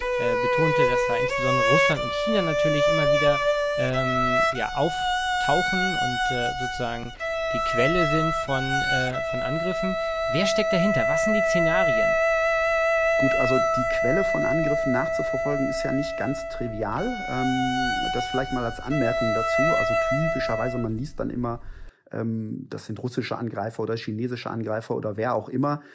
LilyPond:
\new Staff \with { instrumentName = "violin" } { \time 4/4 \tempo 4 = 92 b'2 cis''4 d''4~ | d''2 e''4 fis''4~ | fis''2. e''4~ | e''4 fis''4 e''2~ |
e''1~ | e''1~ | e''2 fis''2~ | fis''4 e''2. | }